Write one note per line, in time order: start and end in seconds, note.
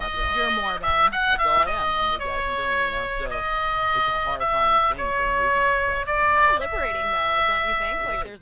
0.00 0.80 D#5
0.82 1.09 E5
1.12 1.38 F#5
1.38 1.66 E5
1.66 2.19 D#5
2.19 3.29 C#5
3.30 4.39 D#5
4.39 4.94 E5
4.97 6.06 C#5
6.06 6.59 D5
6.59 8.24 E5